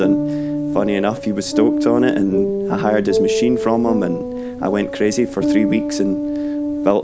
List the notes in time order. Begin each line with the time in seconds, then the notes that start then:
0.00 D4
0.75 C#4
1.51 D4
2.31 G3
3.08 A3
3.84 B3
4.60 C#4
5.39 D4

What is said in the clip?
And funny enough, he was stoked on it, and I hired his machine from him, and I went crazy for three weeks and built